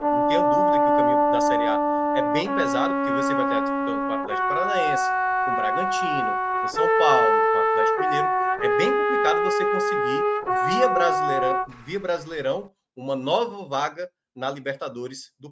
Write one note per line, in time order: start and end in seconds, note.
0.00 2.45 D4
2.45 4.28 C#4
4.29 6.73 F#4
6.75 7.97 A4
7.97 8.59 F#4
8.59 10.42 G#4
10.46 11.68 F#4